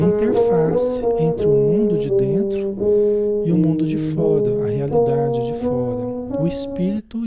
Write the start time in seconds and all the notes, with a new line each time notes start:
0.00 G#3
0.34 A#3
0.70 B3
1.02 A#3
1.38 G#3
2.07 G3
2.79 G#3
3.49 D#3
4.16 G#3
4.91 A#3
5.60 B3
6.29 C#4